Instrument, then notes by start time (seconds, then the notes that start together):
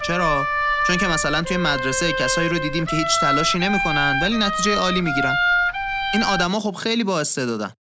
oboe
0.00 D5
1.44 C5
2.86 E5
3.59 G5
4.31 D#5
5.04 F5
5.73 G5